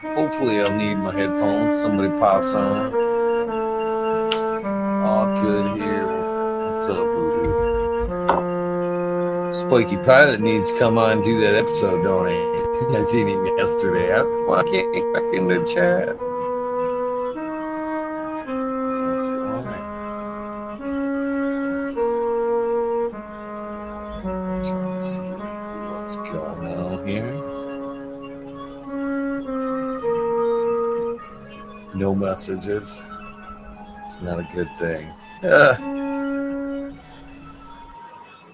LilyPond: \new Staff \with { instrumentName = "bassoon" } { \time 4/4 \tempo 4 = 52 dis'4 d'4 c'8 ais8 a4 | g4 a4 ais4 f4~ | f4 ais2.~ | ais2 b4 dis'4 |
c'4 gis4 cis'4 ais4 | gis4 fis4 gis4 cis4~ | cis4 cis'8 c'8 ais4 gis4~ | gis2. cis'4 | }